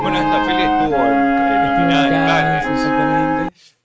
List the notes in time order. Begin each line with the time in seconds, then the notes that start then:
0.00 G#3 D#4 C5 G#5
0.44 F#5
0.88 C#3 C#4 G#4 F5
1.75 C#4
2.19 F#5
2.62 C4 D#4 G#5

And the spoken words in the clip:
Bueno, esta peli estuvo en, eh, Estuvo nominada en Cannes. Exactamente.